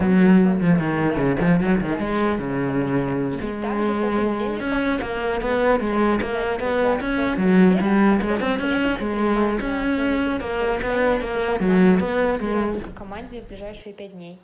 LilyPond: \new Staff \with { instrumentName = "cello" } { \time 4/4 \tempo 4 = 150 fis4. f8 dis4 cis8 f8 | fis8 dis8 gis4 cis2~ | cis8 gis2. cis'8~ | cis'8 ais4 b4 gis4 ais8~ |
ais8 b4 cis'4 fis4 g8~ | g8 gis8 c'8 cis'4 gis4. | cis'2 ais4 b4 | ais4 fis4 b4 gis4 | }